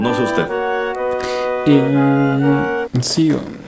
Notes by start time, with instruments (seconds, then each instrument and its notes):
0.00 bassoon B3, saxophone D4, clarinet D5 G5
0.22 saxophone E4
0.46 bassoon A#3, saxophone F#4, clarinet C#5 F#5
0.94 bassoon B3, clarinet B4 D#5
1.69 bassoon A#3
1.91 bassoon G#3, saxophone G#4, clarinet F5
2.38 bassoon A#3, saxophone C#4, clarinet A#4 F#5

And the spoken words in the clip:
No sé usted. Sí,